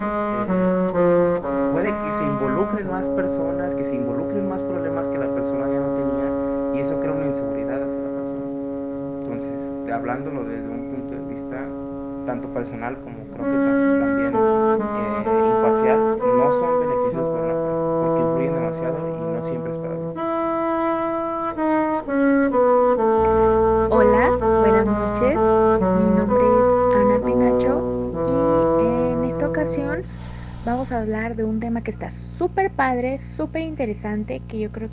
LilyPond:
\new Staff \with { instrumentName = "bassoon" } { \time 4/4 \tempo 4 = 64 gis8 fis8 f8 cis8 gis4 cis4~ | cis1~ | cis1~ | cis2~ cis16 cis'4 a8 gis16~ |
gis16 a4 b4 e4.~ e16~ | e4. e'4. dis'8 cis'8 | b8 a4 b8 a8 gis8 a8 fis8 | b4 b,4 e2 | }